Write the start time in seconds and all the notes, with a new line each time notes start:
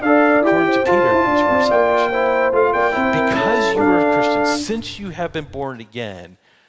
0.00 D4 A4 D5 F5
0.41 E4 G4 G5
0.65 C5
0.85 F4 A5
1.11 E4
1.24 D4 D5
1.49 C4
1.70 A#3 G5
2.09 E4 C5
2.52 A3 F4 F5
2.72 A#3 D5 G5
2.91 C4 E4 C5
3.13 A#4
3.34 C#4 A4 A5
3.76 D4 F5